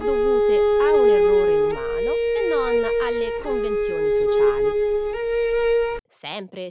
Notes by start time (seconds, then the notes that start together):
0.00 G#4
1.71 A#4
3.44 G#4
5.13 A#4